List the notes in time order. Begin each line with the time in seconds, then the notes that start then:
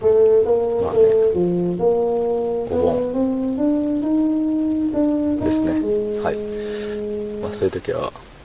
0.01 A3
0.45 A#3
0.92 A3
1.34 F3
1.79 A#3
2.71 B3
3.13 C4
3.57 D4
4.02 D#4
4.93 D4
5.40 D#4
5.81 G#3